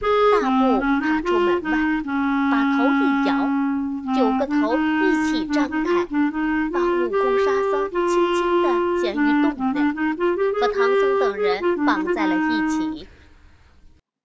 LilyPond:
\new Staff \with { instrumentName = "clarinet" } { \time 4/4 \tempo 4 = 148 gis'4 c'4 cis'8 dis'8 f'4 | dis'4 cis'2.~ | cis'2 c'4 d'8 dis'8~ | dis'4. d'8 dis'8 f'8 d'8 dis'8~ |
dis'8 f'4 g'2 f'8~ | f'2~ f'8 d'4 c'8 | d'8 dis'8 f'8 g'8 gis'8 g'4. | gis'8 f'8 d'8 dis'16 f'16 dis'2 | }